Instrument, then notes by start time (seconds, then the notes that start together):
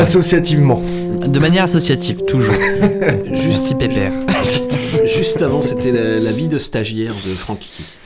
tuba
0.03 F3
2.17 G3
3.29 C4
4.38 B3
4.91 A3
5.46 B3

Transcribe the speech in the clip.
Associativement. De manière associative, toujours. Merci Pépère. Juste avant, c'était la, la vie de stagiaire de Franck Kiki.